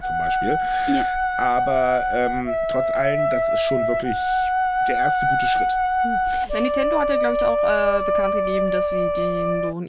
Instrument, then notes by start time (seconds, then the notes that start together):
flute
0.00 F#5
2.44 E5
4.02 F#5
6.48 D5